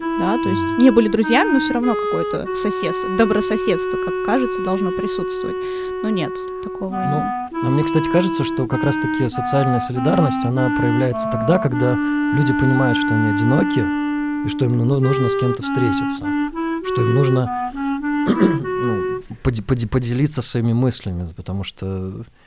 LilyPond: \new Staff \with { instrumentName = "clarinet" } { \time 4/4 \tempo 4 = 100 e'2 dis'4 gis'4 | fis'1~ | fis'2.~ fis'8 b8~ | b8 e'2 dis'4 b8~ |
b8 c'4 d'4 a4 d'8~ | d'1~ | d'4 g'4 cis'4 d'8 e'8 | fis'4 b8 cis'8 d'8 e'8 fis'4 | }